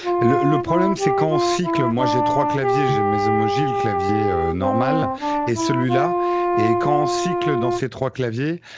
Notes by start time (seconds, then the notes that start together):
0.00 F4
0.63 E4
0.96 G4
1.26 F4
1.60 E4
1.94 D4
2.59 G4
4.56 C4
5.18 D4
5.52 E4
5.85 F4